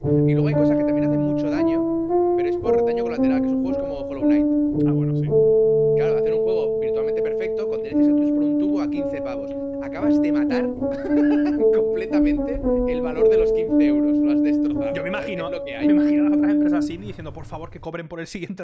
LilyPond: \new Staff \with { instrumentName = "tuba" } { \time 4/4 \tempo 4 = 114 d4 d'2 e'4 | f'4 ais4 c'4 cis'4 | d'4 d4 a2~ | a2. d'4~ |
d'4 cis'2 d'4 | b8 cis'8 d'4 a4 d'8 cis'8 | b4 a4 d'2 | cis'2 d'2 | }